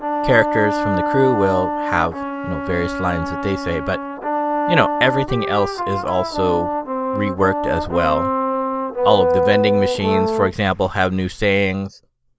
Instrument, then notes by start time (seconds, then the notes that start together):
trombone
0.00 D4
2.11 C#4
4.22 D4
5.28 G4
5.77 F4
6.06 E4
6.32 D4
6.84 C4
7.36 D4
7.90 C4
8.93 B3
10.00 A3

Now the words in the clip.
characters from the crew will have, you know, various lines that they say, but, you know, everything else is also reworked as well. All of the vending machines, for example, have new sayings